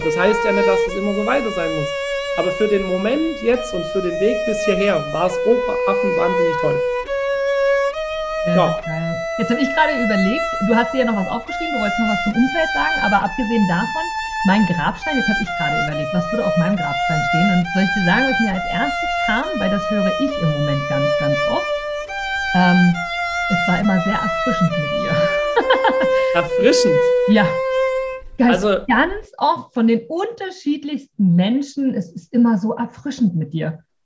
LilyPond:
\new Staff \with { instrumentName = "violin" } { \time 4/4 \tempo 4 = 68 ais'4 cis''2. | dis''2 b'2 | cis''4 dis''4 e''2~ | e''4 f''4 g''4 a''4~ |
a''4 g''8 f''8 dis''4 f''4 | g''4 f''4 dis''4 d''4~ | d''4 g''4 f''4 e''4 | d''4 c''4 b'4 c''4 | }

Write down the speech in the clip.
Das heißt ja nicht, dass das immer so weiter sein muss. Aber für den Moment jetzt und für den Weg bis hierher war es Operaffen wahnsinnig toll. Sehr, ja. sehr geil. Jetzt habe ich gerade überlegt, du hast dir ja noch was aufgeschrieben, du wolltest noch was zum Umfeld sagen, aber abgesehen davon, mein Grabstein, jetzt habe ich gerade überlegt, was würde auf meinem Grabstein stehen? Und soll ich dir sagen, was mir als erstes kam, weil das höre ich im Moment ganz, ganz oft. Ähm, es war immer sehr erfrischend mit ihr. Erfrischend? ja. Ganz, also, ganz oft von den unterschiedlichsten Menschen, es ist immer so erfrischend mit dir.